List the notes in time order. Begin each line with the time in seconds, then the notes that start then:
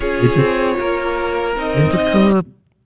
0.00 C#4 F4 G#4 C#5
0.36 C4
0.79 A#3 A#4
1.55 C4 D#4 D#5
1.92 D#5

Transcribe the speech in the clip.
De ce? Pentru că